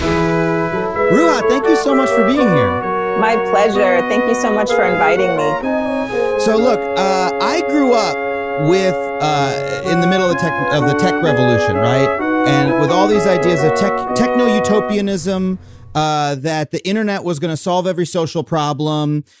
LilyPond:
<<
  \new Staff \with { instrumentName = "trumpet" } { \time 4/4 \tempo 4 = 128 b'2 e''4 cis''8 d''8 | e''4 d''4 cis''2 | dis''2 f''4 fis''8 ais''8 | gis''2 f''2~ |
f''1~ | f''4 fis''4 gis''4 fis''4 | gis''4 e''4 fis''4 gis''8 fis''8 | e''2 dis''2 | }
  \new Staff \with { instrumentName = "horn" } { \time 4/4 gis'4. a'8 b'4 a'4 | cis''4 b'4 ais'2 | b'2. cis''4 | dis''8 cis''8 c''4 cis''2~ |
cis''1~ | cis''2~ cis''8 b'8 a'4 | d''4 cis''4 b'2 | cis''2 b'2 | }
  \new Staff \with { instrumentName = "trombone" } { \time 4/4 e'2.~ e'8 fis'8 | g'4 fis'2.~ | fis'2 gis'4 fis'8 f'8 | dis'4 gis'2.~ |
gis'1~ | gis'4 fis'4 f'4 fis'4 | gis'2 fis'4 e'8 fis'8 | gis'4 fis'2. | }
  \new Staff \with { instrumentName = "tuba" } { \time 4/4 e4. fis8 gis4 a4~ | a8 ais8 b4 fis2 | b2 ais8 gis8 ais4 | c'4 ais8 gis8 cis'2~ |
cis'1 | cis4 fis4 cis'4 d'4 | b4 cis'4 dis'4 e'8 dis'8 | cis'8 b8 ais4 b2 | }
>>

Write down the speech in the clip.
Ruha, thank you so much for being here. My pleasure. Thank you so much for inviting me. So look, uh, I grew up with uh, in the middle of the tech of the tech revolution, right? And with all these ideas of tech techno utopianism, uh, that the internet was going to solve every social problem.